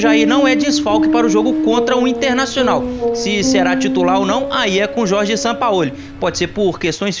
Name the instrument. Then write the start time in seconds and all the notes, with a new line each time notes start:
tuba
0.00 D4
0.89 D#4
1.71 A#3
2.57 B3
2.98 A#3
3.41 C4
4.26 C#4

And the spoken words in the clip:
Jair não é desfalque para o jogo contra o Internacional. Se será titular ou não, aí é com Jorge Sampaoli. Pode ser por questões